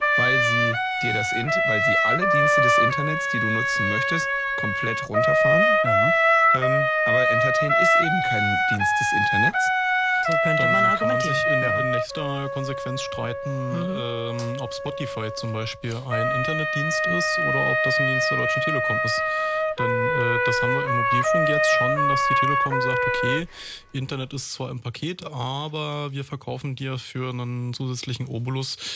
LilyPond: \new Staff \with { instrumentName = "trumpet" } { \time 4/4 \tempo 4 = 82 d''4 fis''4 e''4 d''4 | cis''2. dis''4 | e''4 dis''4. e''8 fis''4 | gis''4 fis''4 e''4 dis''4~ |
dis''8 cis''2.~ cis''8~ | cis''2 dis''2~ | dis''2. b'4~ | b'8 cis''8 dis''4 cis''4 b'4 | }